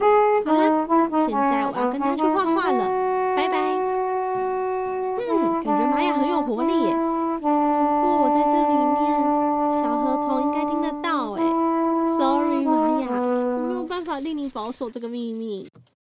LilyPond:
\new Staff \with { instrumentName = "saxophone" } { \time 4/4 \tempo 4 = 138 gis'4 dis'4 e'8 dis'8 cis'4 | b8 cis'8 dis'8 e'8 fis'2~ | fis'1 | e'4 d'2 e'4~ |
e'4 d'2.~ | d'1~ | d'2 e'2~ | e'4 dis'4 b2 | }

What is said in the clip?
好啦，现在我要跟他去画画了，拜拜。嗯，感觉玛雅很有活力耶。不过我在这里念，小河童应该听得到诶。Sorry，玛雅，我没有办法令你保守这个秘密。